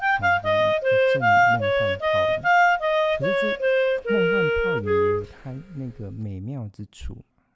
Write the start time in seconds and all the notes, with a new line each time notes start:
0.00 G5
0.21 F5
0.43 D#5
0.82 C5
1.20 F5
1.59 C#5
1.99 D#5
2.43 F5
2.79 D#5
3.21 C#5
3.60 C5
4.04 A#4
4.83 G#4